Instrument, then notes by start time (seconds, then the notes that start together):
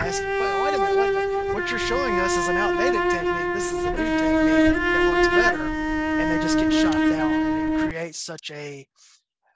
cello
0.01 G4
1.56 F4
3.97 D#4
4.73 F4
5.52 D#4